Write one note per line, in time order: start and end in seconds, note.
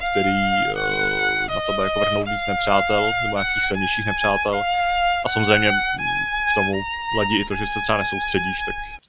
0.00 0.75 F5
0.75 1.48 F#5
1.48 2.23 D#5
2.25 3.35 F5
3.35 3.73 F#5
3.74 4.49 G#5
4.52 5.25 F5
5.25 5.98 F#5
5.98 6.73 G#5
6.73 7.48 A#5
7.50 8.99 G#5